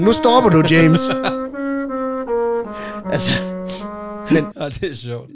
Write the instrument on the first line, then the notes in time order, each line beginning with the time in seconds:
bassoon
0.00 D#4
0.72 C4
1.52 C#4
1.87 C4
2.26 A#3
2.63 G#3
3.03 F#3
3.78 G#3